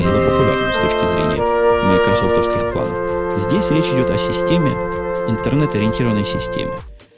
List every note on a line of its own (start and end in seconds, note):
0.00 0.71 C4
0.00 0.69 G4
0.00 1.36 C5
0.00 1.37 D#5
0.69 1.35 A3
0.69 6.81 F4
1.35 2.03 A#3
1.35 2.73 A#4
1.35 2.71 D5
2.05 2.73 A#2
2.71 6.81 F3
2.71 6.81 A4
2.71 6.80 C5